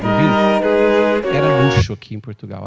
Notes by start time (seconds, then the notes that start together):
0.00 G3 D#4 A#4 D#5
0.59 G#3 G#4 B4
1.22 A#3 C#4 F#4 C#5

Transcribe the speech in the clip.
bovino, era luxo aqui em Portugal.